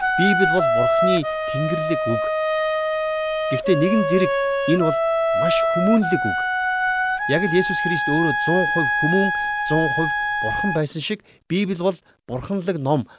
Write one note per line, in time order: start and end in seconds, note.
0.00 0.58 F#5
0.58 1.18 E5
1.22 3.62 D#5
3.63 4.78 C#5
4.78 5.98 E5
6.01 7.18 F#5
7.18 10.78 G#5